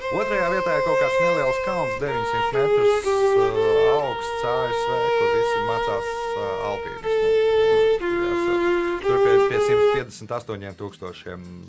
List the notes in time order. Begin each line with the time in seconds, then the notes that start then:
0.00 C5
2.06 A#4
2.53 G#4
3.04 G4
3.54 A4
4.02 A#4
7.01 A4
8.00 F4
9.03 G4
9.51 G#4